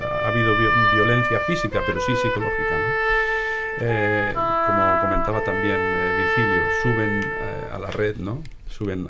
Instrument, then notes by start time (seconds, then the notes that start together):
oboe
0.00 D5
1.71 C5
1.94 B4
2.39 A4
3.86 G#4
4.34 E4
5.32 A4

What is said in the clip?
ha habido violencia física, pero sí psicológica, ¿no? Eh, como comentaba también eh, Virgilio, suben eh, a la red, ¿no? Suben